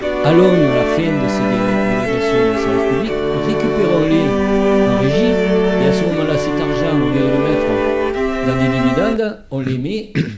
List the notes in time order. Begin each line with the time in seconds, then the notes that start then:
0.00 B3 D4 F#4 D5
0.53 A3
1.02 G3 B4 E5
2.04 A3 C#4 A4
2.54 G4
3.04 D3 A3 F#4 D5
4.09 G3 B3 G4
5.09 F#3 A3 A4
6.09 D3 D4 F#4
7.11 A3 G4 B4
8.13 C4 E5